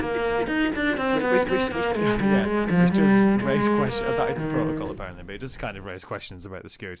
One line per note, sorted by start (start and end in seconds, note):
0.00 0.47 A#3
0.47 0.71 D#4
0.75 0.97 D4
0.97 1.21 C4
1.21 1.45 B3
1.48 1.71 C4
1.71 1.95 A#3
1.95 2.19 G#3
2.20 2.44 G3
2.44 2.68 G#3
2.70 2.90 F3
2.90 3.39 G3
3.40 3.87 G#3
3.87 4.36 A#3
4.36 4.85 D#3